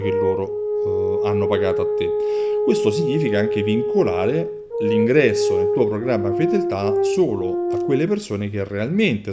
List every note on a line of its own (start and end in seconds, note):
0.00 0.43 A#4
0.43 4.69 G#4
4.70 5.11 A#4
5.11 5.97 G#4
5.99 6.78 F4
6.78 7.21 G4
7.25 8.10 F4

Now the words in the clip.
che loro eh, hanno pagato a te. Questo significa anche vincolare l'ingresso nel tuo programma fedeltà solo a quelle persone che realmente